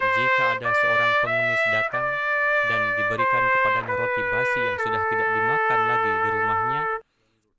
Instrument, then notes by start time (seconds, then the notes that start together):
trumpet
0.00 C5
0.64 D5
1.26 E5
1.92 D5
3.18 C5
3.87 B4
4.78 A4